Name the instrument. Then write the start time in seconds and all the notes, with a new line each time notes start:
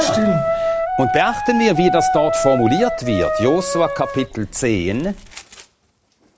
flute
0.00 E5
0.86 F#5
1.29 G#5
1.73 F#5
2.15 E5
2.58 F#5
2.79 E5
3.02 D#5
3.44 C#5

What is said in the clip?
still. Und beachten wir, wie das dort formuliert wird. Josua Kapitel 10,